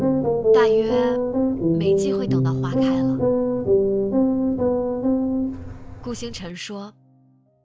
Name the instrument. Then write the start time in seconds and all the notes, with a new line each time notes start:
tuba
0.00 C4
0.23 A#3
0.42 A3
0.89 B3
1.33 C4
1.60 E3
1.83 G3
2.27 C3
2.72 C4
3.19 B3
3.65 G3
4.11 C4
4.58 B3
5.02 C4